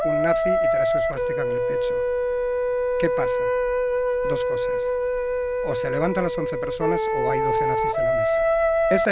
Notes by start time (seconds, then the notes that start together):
0.00 E5
1.14 B4
6.80 A4
7.93 E5